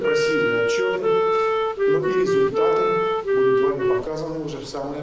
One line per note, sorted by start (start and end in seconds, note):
0.00 1.00 A#4
1.00 1.75 A4
1.76 2.00 G4
2.00 2.25 F#4
2.25 2.50 G4
2.51 3.24 A4
3.24 3.74 G4
3.75 4.00 F#4